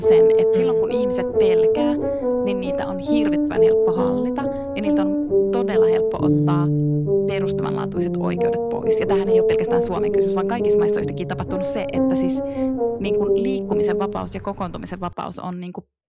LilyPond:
\new Staff \with { instrumentName = "tuba" } { \time 4/4 \tempo 4 = 136 a2 b4 a4 | d'8 cis'8 b4 cis'4 d'4 | a4 b4 cis'4 d'4 | g4 a4 d2 |
g2 f4 ais4 | a8 g8 a4 ais8 gis8 g4 | gis4 cis4 cis'4 c'4 | cis'8 c'8 ais8 gis8 g4 gis4 | }